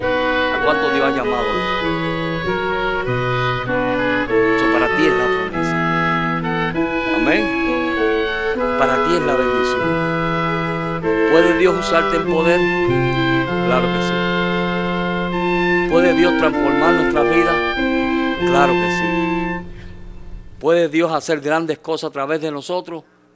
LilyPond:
<<
  \new Staff \with { instrumentName = "oboe" } { \time 4/4 \tempo 4 = 98 b'4 cis''4 dis''4 cis''4~ | cis''4 dis''4 b'4 cis''4 | dis''4 e''4. fis''8 gis''4~ | gis''4 fis''4 e''4 dis''4 |
e''2 c''4 e''4 | a''4 g''4 f''2~ | f''4 a''4 g''4 f''4 | g''2 a''2 | }
  \new Staff \with { instrumentName = "oboe" } { \time 4/4 fis'2 b'2 | ais'4 b'4 fis'8 gis'8 a'4~ | a'4 gis'4. a'8 b'4 | cis''2 b'2~ |
b'2 a'4 b'4 | c''1~ | c''2~ c''8 ais'8 a'4 | d''4 c''2. | }
  \new Staff \with { instrumentName = "viola" } { \time 4/4 dis'4 cis'4 gis'2 | fis'2 d'4 e'4 | fis'4 b2 e'4~ | e'4. a'8 gis'4 fis'4 |
gis'2 e'4 g'4 | f'4. e'8 a'2~ | a'4 f'4 e'4 f'4~ | f'4 e'4 f'4 e'4 | }
  \new Staff \with { instrumentName = "tuba" } { \time 4/4 b4 ais4 gis8 fis8 e4 | fis4 b,4 b4 a4 | fis4 e2 e'8 dis'8 | cis'8 b8 a4 b2 |
e2 a4 g4 | f4 c4 f2~ | f2 c'4 d'8 c'8 | ais4 c'4 f2 | }
>>